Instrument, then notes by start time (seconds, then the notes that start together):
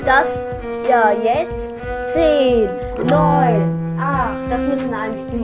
double bass
0.00 B3
0.60 A#3
1.79 B3
3.02 E3
4.18 C4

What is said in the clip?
Das, ja, jetzt 10, 9, Neun, acht, Das müssen eigentlich die Sieben,